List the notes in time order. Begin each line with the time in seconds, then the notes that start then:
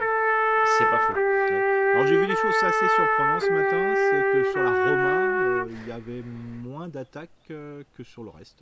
0.00 A4
1.15 G4
2.28 A4
3.41 G4
4.54 F#4